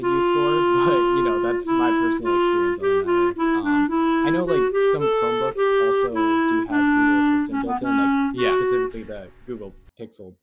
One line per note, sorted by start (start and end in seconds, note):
0.00 1.63 F4
1.63 2.19 E4
2.22 2.77 F4
2.80 3.04 G4
3.04 3.32 F4
3.35 3.62 E4
3.62 3.87 D4
3.87 4.43 E4
4.44 4.71 F#4
4.71 4.97 G4
4.97 5.53 A4
5.55 6.10 G4
6.11 6.67 E4
6.67 7.49 D4
7.49 7.63 C#4
7.65 7.79 B3
7.80 8.34 C#4
8.34 8.89 F#4